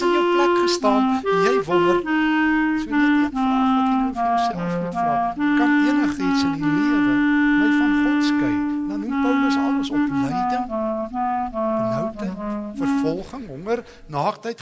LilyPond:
\new Staff \with { instrumentName = "clarinet" } { \time 4/4 \tempo 4 = 146 f'2 c'4 g'4 | f'4 dis'2 d'4 | c'2 ais4 f4 | ais4 d'2 cis'4 |
d'1~ | d'2 cis'2 | d'8 cis'8 b4 a4 b4 | a4. gis16 fis16 gis4 cis'4 | }